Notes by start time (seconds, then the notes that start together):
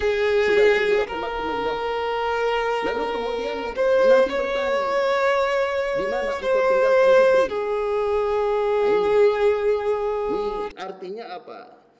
0.00 G#4
1.07 A#4
3.75 C5
4.29 C#5
6.42 C5
7.49 G#4